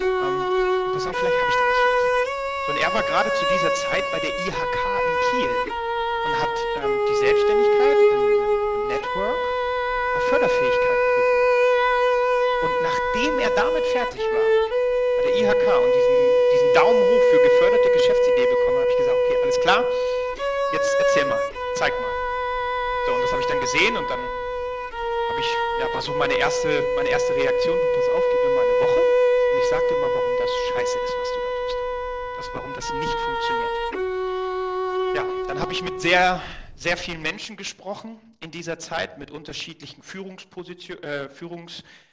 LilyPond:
\new Staff \with { instrumentName = "violin" } { \time 4/4 \tempo 4 = 53 fis'4 b'4 cis''2 | b'4 ais'4 gis'2 | b'1~ | b'8 a'8 b'2.~ |
b'2 cis''4 b'4~ | b'2 ais'4 b'4~ | b'1~ | b'4 ais'4 fis'2 | }